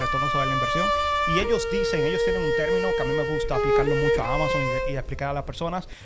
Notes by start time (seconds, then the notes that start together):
0.00 D5
1.43 A#4
3.52 G#4
3.86 A#4
4.23 C5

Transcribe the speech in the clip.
retorno sobre la inversión. Y ellos dicen, ellos tienen un término que a mí me gusta aplicarlo mucho a Amazon y, y explicar a las personas,